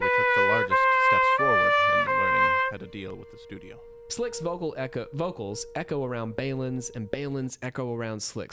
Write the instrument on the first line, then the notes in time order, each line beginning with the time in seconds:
trumpet
0.00 B4
0.70 C5
1.38 D5
2.06 C5
2.73 A#4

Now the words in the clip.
we took the largest steps forward in learning how to deal with the studio. Slick's vocal echo, vocals echo around Balin's, and Balin's echo around Slick.